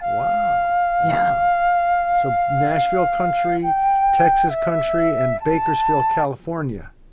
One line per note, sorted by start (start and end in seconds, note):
0.00 3.58 F5
3.61 4.49 G5
4.49 5.39 E5
5.40 6.25 A5